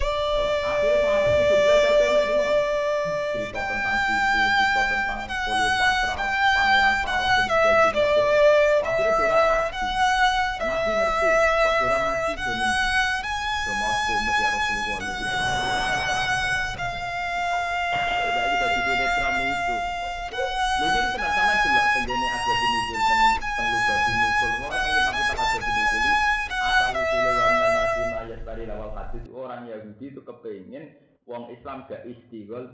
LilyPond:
\new Staff \with { instrumentName = "violin" } { \time 4/4 \tempo 4 = 68 d''1 | g''2 fis''4 g''4 | fis''8 e''8 d''4 e''4 fis''4 | e''2 fis''4 gis''4~ |
gis''4 fis''2 f''4~ | f''2. fis''4 | gis''4 ais''4 a''8 gis''4. | fis''8 gis''16 a''16 gis''4 fis''8 e''4. | }